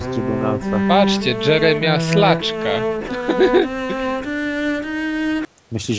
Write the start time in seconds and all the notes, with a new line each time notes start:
0.00 C3
0.61 G3
1.20 A3
1.81 E3
2.40 A3
3.07 B3
3.63 C4
4.24 D4
4.83 D#4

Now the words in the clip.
Scribblenautsach. Patrzcie, Jeremia Slaczka. Myślisz,